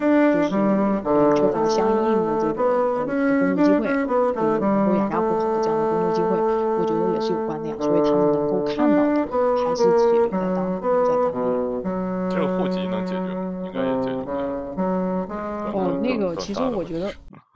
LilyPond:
\new Staff \with { instrumentName = "bassoon" } { \time 4/4 \tempo 4 = 118 d'4 g4 d4 a4~ | a4 b4 cis'4 d'8 cis'8 | b8 a8 g4 a2~ | a2.~ a16 d8.~ |
d4~ d16 d'4 b4 ais8.~ | ais16 fis4 b4 b,4 fis8.~ | fis2. c4 | cis4 fis4 gis4 cis4 | }